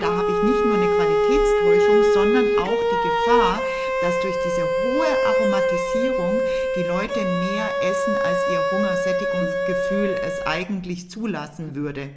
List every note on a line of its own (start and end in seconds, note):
0.00 2.65 G#4
2.66 3.54 A#4
3.55 7.08 C5
7.08 10.61 C#5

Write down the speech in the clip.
Da habe ich nicht nur eine Qualitätstäuschung, sondern auch die Gefahr, dass durch diese hohe Aromatisierung die Leute mehr essen, als ihr Hungersättigungsgefühl es eigentlich zulassen würde.